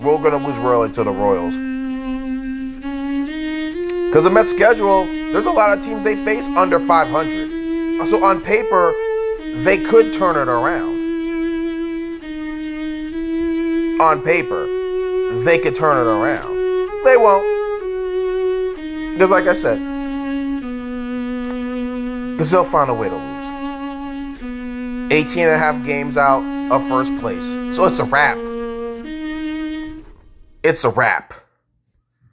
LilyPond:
\new Staff \with { instrumentName = "viola" } { \time 4/4 \tempo 4 = 64 cis'4 c'2 cis'8 dis'8 | f'4 dis'4 cis'4. dis'8 | e'4 a'4 dis'4 e'4~ | e'4 dis'4 e'4 fis'4~ |
fis'4 e'8 fis'8 gis'4 fis'4 | dis'4 cis'4 b2 | cis'2 b2 | cis'4 b4 ais4 dis'4 | }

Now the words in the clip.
We're going to lose early to the Royals. Because the Mets schedule, there's a lot of teams they face under 500. So on paper, they could turn it around. On paper they could turn it around. They won't. Because, like I said, because they'll find a way to lose. 18 and a half games out of first place. So it's a wrap. It's a wrap.